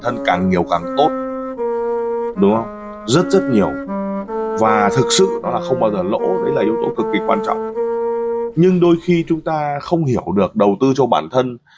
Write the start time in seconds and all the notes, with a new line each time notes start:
0.00 C#3
0.79 C4
1.56 A#3
2.34 G#3
3.12 C#4
3.86 G3
4.27 A3
4.63 A#3
5.42 F3
6.17 A#3
6.96 A3
7.73 A#3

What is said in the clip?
thân càng nhiều càng tốt. Đúng không? Rất rất nhiều. Và thực sự nó là không bao giờ lỗ, đấy là yếu tố cực kỳ quan trọng. Nhưng đôi khi chúng ta không hiểu được đầu tư cho bản thân